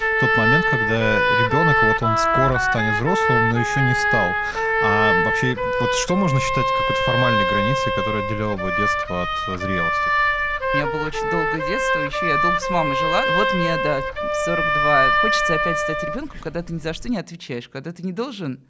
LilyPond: \new Staff \with { instrumentName = "oboe" } { \time 4/4 \tempo 4 = 119 a'2 b'4 a'4 | e'4 fis'8 gis'8 a'4 gis'4~ | gis'4 a'2 b'4 | c''1~ |
c''4 d''4 dis''4 d''4~ | d''4 c''8 ais'8 a'4 c''4 | d''4 c''2. | d''1 | }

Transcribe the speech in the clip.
тот момент, когда ребенок, вот он скоро станет взрослым, но еще не стал. А вообще, вот что можно считать какой-то формальной границей, которая отделяла бы детство от зрелости? У меня было очень долгое детство, еще я долго с мамой жила. Вот мне, да, 42. Хочется опять стать ребенком, когда ты ни за что не отвечаешь, когда ты не должен